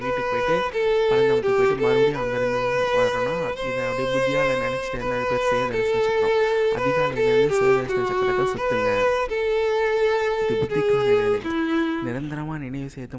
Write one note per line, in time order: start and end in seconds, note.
0.00 0.71 B4
0.72 1.42 A4
1.42 1.78 G4
1.79 2.14 A4
2.14 3.56 B4
3.56 4.98 C5
4.99 5.71 B4
5.72 6.77 A4
6.77 7.12 B4
7.16 7.49 A4
7.49 7.85 G4
7.88 8.57 F#4
8.57 9.28 B4
9.29 10.69 A4
10.69 11.40 G#4
11.44 12.15 E4